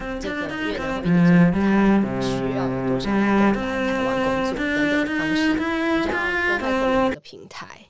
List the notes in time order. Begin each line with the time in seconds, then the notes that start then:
0.00 C4
0.26 D4
0.49 D#4
0.78 C4
1.04 F3
1.53 G3
2.03 C3
3.04 G3
3.54 C4
4.57 D4
5.06 D#4
5.58 E4
6.12 F4
6.60 C4